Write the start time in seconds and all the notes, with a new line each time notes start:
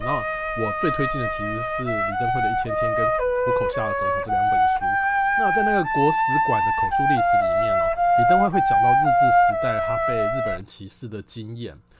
0.00 D#5
1.85 E5
2.11 F#5
2.65 D#5
3.18 B4
3.72 C#5
4.26 F#5
4.80 G5
5.83 A5
6.90 G5
7.17 F5
7.41 E5
7.95 F5
8.52 G5
9.04 F5
9.51 E5